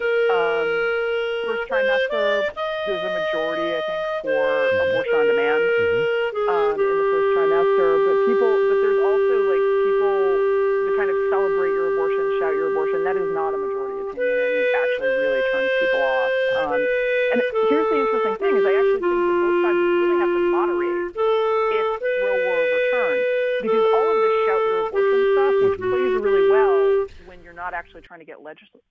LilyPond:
\new Staff \with { instrumentName = "clarinet" } { \time 4/4 \tempo 4 = 71 ais'2 c''8 d''8 dis''4~ | dis''4 c''4 ais'4. gis'8 | g'1~ | g'1~ |
g'8. b'4 c''2 b'16~ | b'8. a'4 g'8. f'4.~ | f'4 a'4 b'2 | a'4. g'4 fis'8 g'4 | }